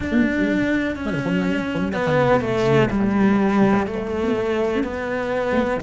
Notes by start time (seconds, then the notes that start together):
0.00 D4
0.95 C#4
1.93 B3
2.40 A3
2.90 G3
3.86 A3
4.83 B3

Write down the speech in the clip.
うんうん。まあでもこんなね、こんな感じで、まあ自由な感じでもいいかなとは思っております。ね、そうですね。